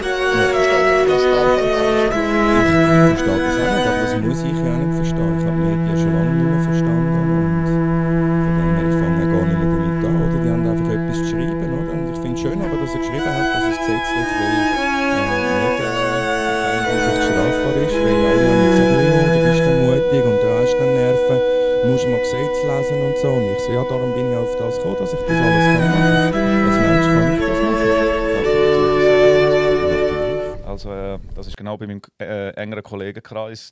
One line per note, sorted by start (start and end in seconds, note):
0.00 1.05 A#3
0.00 2.11 F#4
0.00 1.08 C#5
0.00 0.53 F#5
0.53 1.05 E5
1.07 1.59 B3
1.07 14.74 B4
1.07 2.11 D#5
1.59 2.11 A3
2.11 2.64 G#3
2.11 3.68 E4
2.11 3.16 E5
2.64 3.15 E3
3.15 4.20 B3
3.15 4.21 F#5
3.68 4.21 D#4
4.21 12.63 E3
4.21 16.86 E4
4.21 13.16 G#5
12.66 14.22 E4
13.18 13.70 F#5
13.71 15.80 G#5
14.22 14.75 D#4
14.74 15.27 C#4
14.74 16.84 C#5
15.27 15.79 B3
15.80 17.88 A3
15.80 17.91 F#5
16.85 17.92 D#4
16.85 27.38 B4
17.88 18.41 G#3
17.88 20.01 E4
17.88 20.00 G#5
18.41 18.94 F#3
18.99 20.02 E3
20.00 25.28 B3
20.00 25.27 D#4
20.00 25.27 F#5
25.27 26.31 E3
25.27 25.79 E4
25.27 25.79 G#5
25.79 26.32 D#4
25.79 26.31 F#5
26.31 26.84 G3
26.31 28.43 E4
26.31 27.37 E5
26.86 27.37 E3
27.37 28.41 A3
27.37 30.54 A4
27.37 28.44 C#5
28.41 30.52 D3
28.41 30.54 F#4
28.41 30.54 D5